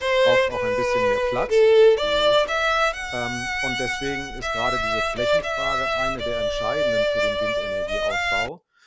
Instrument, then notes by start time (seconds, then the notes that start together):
violin
0.00 C5
0.50 B4
1.49 A4
1.97 D5
2.48 E5
2.93 F#5
4.42 E5
5.16 D5
5.43 E5
6.19 D5
7.88 D#5
8.10 F5